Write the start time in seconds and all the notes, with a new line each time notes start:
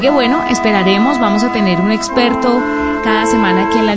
0.00 G#3 B3 E4 E5
2.08 A3 C4 C5
2.54 D4
3.02 E4 A4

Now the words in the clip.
que bueno, esperaremos, vamos a tener un experto cada semana aquí en la